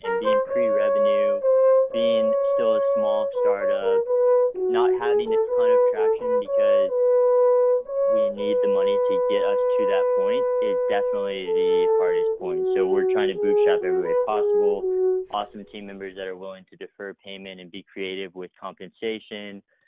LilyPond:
\new Staff \with { instrumentName = "horn" } { \time 4/4 \tempo 4 = 126 ais'8 c''8 cis''2 c''4 | cis''2. b'8 cis''8 | ais'8 b'4 fis'4 gis'8 a'8 b'8~ | b'8 a'8 b'8 cis''4 b'4.~ |
b'8 cis''4 b'2~ b'8~ | b'1 | a'2 fis'2 | gis'4 fis'8 b'8 gis'4 fis'4 | }